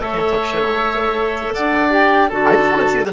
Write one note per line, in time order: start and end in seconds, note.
0.00 1.52 A3
0.00 1.90 A4
0.00 1.54 C#5
0.00 1.54 E5
1.54 2.32 D4
1.54 2.29 D5
1.54 1.92 F#5
1.90 2.28 G4
1.90 2.29 G5
2.29 3.05 D3
2.29 3.05 F#4
2.29 3.05 A4
2.29 3.05 A5